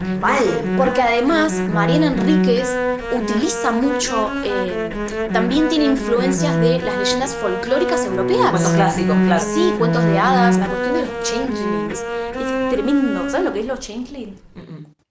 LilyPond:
\new Staff \with { instrumentName = "cello" } { \time 4/4 \tempo 4 = 141 fis8 gis8 ais8 fis8 b8 ais8 gis8 fis8 | e4 fis4 b4 ais8 gis8 | ais4 b8 c'8 cis'8 b8 a8 gis8 | a8 fis8 b8 a8 gis8 fis8 e4 |
b4 ais4 b4 b,4 | e4 fis4 gis4 e4 | fis4 b4 ais4 gis4 | ais4 c'4 cis'2 | }